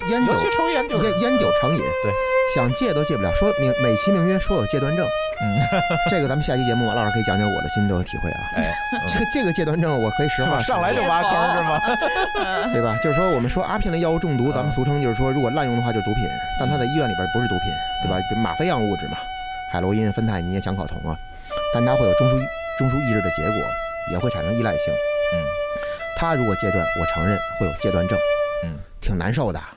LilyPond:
\new Staff \with { instrumentName = "violin" } { \time 4/4 \tempo 4 = 67 ais'4 d''4 c''4 d''4~ | d''4 dis''4 f''4 fis''4~ | fis''4 gis''2 fis''4 | gis''2 e''4 fis''4~ |
fis''1~ | fis''1 | d''4 e''2 d''4~ | d''4 e''2 d''4 | }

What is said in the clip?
烟烟酒尤其抽烟就是烟烟酒成瘾，对，想戒都戒不了，说明美其名曰说有戒断症，嗯，这个咱们下期节目马老师可以讲讲我的心得和体会啊。哎，这个这个戒断症，我可以实话上来就挖坑是吗？对吧？就是说，我们说阿片类药物中毒，咱们嗯俗称就是说，如果滥用的话就是毒品，但它在医院里边不是毒品，对吧？比如吗啡样物质嘛，海洛因、芬太尼、羟考酮啊，但它会有中枢中枢抑制的结果，也会产生依赖性。嗯它如果戒断，我承认会有戒断症，嗯挺难受的。